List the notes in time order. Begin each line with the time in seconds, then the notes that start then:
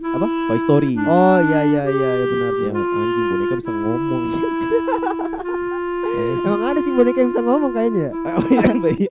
0.00 E4
0.93 D4
1.83 G4
2.71 F4
3.61 E4
5.41 F4
8.08 E4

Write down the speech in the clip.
Apa? Toy Story. oh iya iya iya ya benar Yang benar anjing boneka bisa ngomong. emang ada sih boneka yang bisa ngomong kayaknya oh iya, bayi.